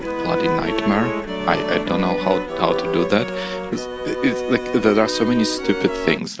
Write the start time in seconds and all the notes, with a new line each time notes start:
0.00 G#3 B3 E4 B4
0.61 A3 C#5
0.93 G#3
1.25 F#3 A3 D4 D5
1.84 G3 B3 B4
2.19 F#3
2.46 E3 G4 C#5
3.10 F#3 A#3 F#4
3.73 B2 B3 D#5
4.97 B3 D#4
5.56 A#3 C#4 F#5
5.87 E5